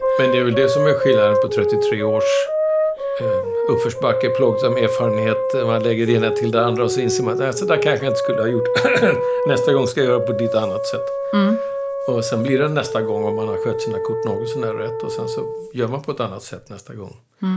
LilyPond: \new Staff \with { instrumentName = "horn" } { \time 4/4 \tempo 4 = 122 c''4 cis''4 c''4 gis'4 | cis''4 dis''4 cis''8 c''8 ais'4 | c''1~ | c''16 gis'4 fis'2 gis'8.~ |
gis'16 cis''4 b'2~ b'8.~ | b'16 cis''2.~ cis''8.~ | cis''2 a'2~ | a'1 | }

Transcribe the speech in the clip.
Men det är väl det som är skillnaden på 33 års eh, uppförsbacke, plågsam erfarenhet. Man lägger det ena till det andra och så inser man att "Nej, så där kanske jag inte skulle ha gjort. nästa gång ska jag göra på ett lite annat sätt. Och sen blir det nästa gång om man har skött sina kort något sånär rätt och sen så gör man på ett annat sätt nästa gång.